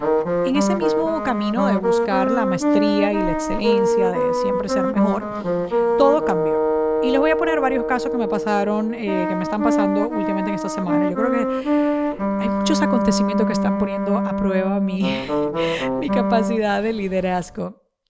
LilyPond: \new Staff \with { instrumentName = "bassoon" } { \time 4/4 \tempo 4 = 116 dis8 f8 g8 dis8 gis4 g8 ais8 | c'4 d'4 dis'4 ais4 | b4 c'8 g8 gis8 f8 ais4 | dis1~ |
dis4. dis'4 d'4 dis'8~ | dis'4 d'8 c'4 d'4 g8~ | g1~ | g4 c8 d8 e8 c8 g4 | }